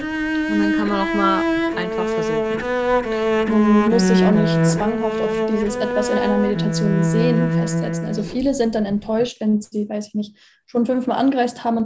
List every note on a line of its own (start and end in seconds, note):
0.00 0.87 D#4
0.89 1.72 E4
1.72 2.59 A3
2.60 3.03 B3
3.03 3.47 A3
3.48 3.91 G#3
3.91 4.33 F#3
4.33 4.77 E3
4.81 5.66 A3
5.66 6.53 B3
6.53 8.27 E3